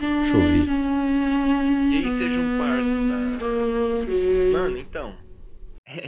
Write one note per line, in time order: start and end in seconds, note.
0.00 0.67 D4
0.67 2.03 C#4
2.03 3.39 B3
3.40 4.07 A#3
4.07 4.75 F#3